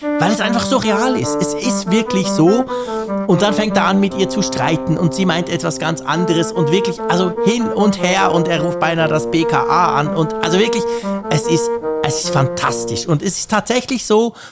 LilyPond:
\new Staff \with { instrumentName = "bassoon" } { \time 4/4 \tempo 4 = 147 d'4 g4 a4 d4 | g8 a8 b8 g8 c'8 b8 a8 g8 | f8 d8 g8 g,8 c2~ | c2. a4 |
ais4 a4 ais8 a8 g8 f8 | dis4 f4 ais,4 ais4 | a8 g8 a4 ais4 g8 a8 | ais4 dis4 f4 ais,4 | }